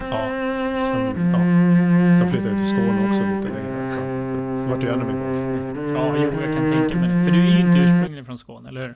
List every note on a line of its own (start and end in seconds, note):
0.00 1.14 C4
1.15 2.30 F3
2.31 3.46 G3
3.49 5.74 C3
5.74 6.32 D3
6.32 6.90 D#3
6.92 8.07 F3